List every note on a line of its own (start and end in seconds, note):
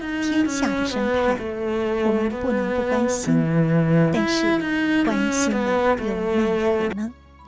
0.00 0.45 D#4
0.45 0.90 C#4
0.90 1.36 B3
1.38 2.30 A3
2.30 3.23 B3
3.26 4.14 E3
4.14 4.60 E4
4.60 5.06 D#4
5.08 5.51 C#4
5.51 5.97 B3
5.98 6.90 A3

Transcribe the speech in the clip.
天下的生态。我们不能不关心，但是关心了又奈何呢？